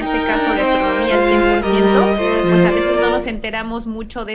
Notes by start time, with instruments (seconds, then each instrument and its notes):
0.00 cello D#4, viola D#4, violin A#4 G5
0.30 cello D4
0.57 cello C4, violin C5
0.82 cello A#3
1.09 cello G#3, viola F4, violin F5
1.60 cello G3, viola G4, violin A#4 D#5
2.17 cello A3, viola F4, violin C5
2.43 cello F3
2.69 cello A#3, violin D5
2.96 violin A#4